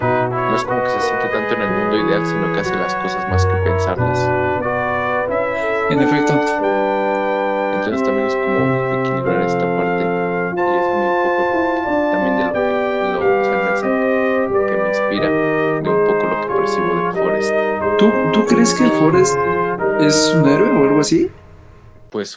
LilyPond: <<
  \new Staff \with { instrumentName = "trumpet" } { \time 4/4 \tempo 4 = 91 b'8 cis''8 dis''2 cis''4~ | cis''2 b'4 d''4 | e''4 fis''4 g''2 | e''2 f''2 |
a''2. g''4 | f''4 dis''4 d''4 dis''4 | c''4 cis''4 dis''4 c''4 | cis''4 c''4 ais'4 c''4 | }
  \new Staff \with { instrumentName = "horn" } { \time 4/4 fis'4 b'2.~ | b'4 ais'4 fis'4 b'4~ | b'8 a'4. b'2 | g'2 a'2 |
c''2 d''2 | b'4 c''4 b'4 ais'4 | gis'2 ais'4 gis'4~ | gis'8 g'8 gis'4 ais'4. gis'8 | }
  \new Staff \with { instrumentName = "trombone" } { \time 4/4 dis'8 e'8 fis'4 gis'2 | fis'4. e'8 d'4 fis'4 | e'4 d'2. | c'1 |
f'2. g'4~ | g'1 | dis'4 f'4 dis'2 | cis'8 dis'8 f'4 dis'2 | }
  \new Staff \with { instrumentName = "tuba" } { \time 4/4 b,4 b8 ais8 gis8 fis8 e4 | fis4 fis,4 b,4 b4 | cis'4 d'4 g2 | c'4 c4 f2 |
f'4. e'8 d'8 c'8 b4 | g4 c'4 g4 dis4 | gis4 g8 f8 g4 gis8 c'8 | f8 dis8 cis8 f8 g8 dis8 gis4 | }
>>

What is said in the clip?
no es como que se siente tanto en el mundo ideal, sino que hace las cosas más que pensarlas. En efecto. Entonces también es como equilibrar esta parte y es a mí un poco también de lo que lo, o sea, el mensaje que me inspira de un poco lo que percibo de Forrest. ¿Tú, ¿Tú crees que Forrest es un héroe o algo así? Pues